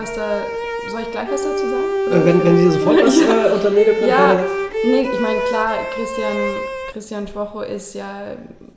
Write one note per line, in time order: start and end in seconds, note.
0.00 1.25 A#4
1.25 3.75 G4
3.75 4.38 A4
4.39 4.71 G4
4.73 5.03 A4
5.03 5.66 B4
5.67 6.92 C5